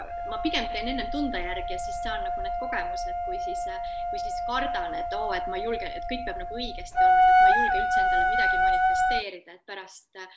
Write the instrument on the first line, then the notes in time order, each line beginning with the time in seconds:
flute
0.00 F5
6.94 F#5
7.51 G#5
7.67 F#5